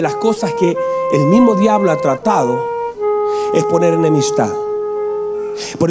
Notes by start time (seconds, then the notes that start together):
0.00 G#4
0.37 A#4
0.73 C5
2.22 A#4
2.94 G#4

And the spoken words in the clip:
las cosas que el mismo diablo ha tratado es poner enemistad. Por